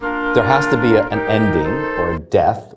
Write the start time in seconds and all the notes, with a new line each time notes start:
0.00 A#3 D4 F4 A#4
1.09 D#3 D#4 G4
1.63 A4 C5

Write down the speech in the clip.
there has to be a- an ending or a death.